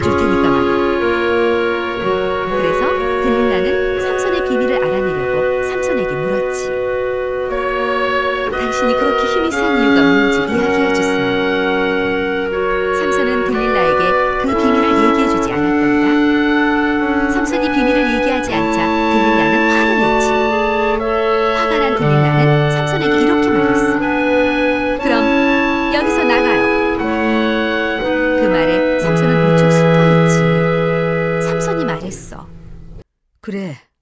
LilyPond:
<<
  \new Staff \with { instrumentName = "oboe" } { \time 4/4 \tempo 4 = 60 cis''1 | dis''2.~ dis''8 cis''8~ | cis''8 dis''4 f''4 fis''4.~ | fis''8 cis''4 d''4 e''4 fis''8~ |
fis''4. gis''4 a''4.~ | a''4 e''4 fis''2 | gis''4 a''4 gis''4 fis''4~ | fis''8 e''2.~ e''8 | }
  \new Staff \with { instrumentName = "clarinet" } { \time 4/4 gis'4 ais'4. b'8 cis''4~ | cis''8 b'2. cis''8~ | cis''8 b'8 ais'8 gis'4 ais'4.~ | ais'4. b'4 a'4.~ |
a'4. b'4 cis''4. | d''4 cis''4 d''4 a'4 | b'4 cis''4 gis'4 cis''4 | b'1 | }
  \new Staff \with { instrumentName = "clarinet" } { \time 4/4 f'2 fis'2~ | fis'1~ | fis'4. cis'2~ cis'8~ | cis'8 fis'2 e'4 d'8~ |
d'2~ d'8 e'4. | fis'8 gis'8 a'2 d'4~ | d'4 e'2. | dis'4 gis'2. | }
  \new Staff \with { instrumentName = "double bass" } { \time 4/4 cis'4 ais4 fis8 gis8 ais4 | b2.~ b8 ais8~ | ais8 b4 cis'4 fis4.~ | fis4. b4 cis'4 d'8~ |
d'4 cis'8 b4 a4.~ | a2 d4 d'8 cis'8 | b4 cis'4 b4 a4 | b4 e2. | }
>>